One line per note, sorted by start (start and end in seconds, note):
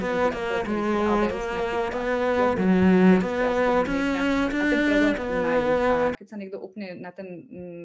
0.00 0.32 B3
0.32 0.65 A#3
0.66 1.29 G#3
1.29 1.92 A#3
1.92 2.56 B3
2.57 3.21 F#3
3.21 3.85 B3
3.86 4.50 C#4
4.51 5.16 D4
5.16 6.13 B3